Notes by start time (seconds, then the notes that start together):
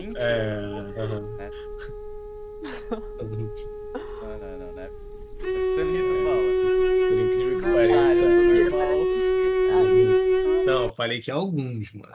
0.00 G#4
5.43 F#4
7.63 F4
8.70 F#4